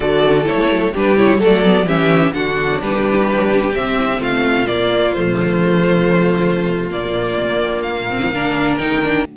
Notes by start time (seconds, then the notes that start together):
0.00 D3 F#4 A4 D5
0.45 A3 E4 C#5
0.93 G3 D4 G4 B4
1.16 E4 C#5
1.38 F#3 A3 A4 D5
1.63 B3
1.85 E3 C#4 G4 E5
2.33 D3 D4 F#4 F#5
2.80 G3 G4 B4
3.74 C4 E5
4.19 A3 F4 F5
4.66 A#3 D5
5.12 F3 A3 C5
6.89 A#3 D5
7.82 F5
8.09 C4
8.33 D4 A#4
8.77 D#3 D#4 G5
9.03 D4